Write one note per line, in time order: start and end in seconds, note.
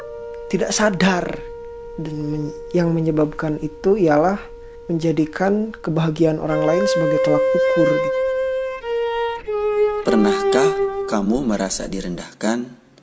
0.00 6.47 A#4
6.49 8.80 C5
8.80 9.39 A#4
9.45 10.04 G#4
10.04 11.22 G4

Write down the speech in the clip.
tidak sadar dan men yang menyebabkan itu ialah menjadikan kebahagiaan orang lain sebagai tolak ukur gitu. Pernahkah kamu merasa direndahkan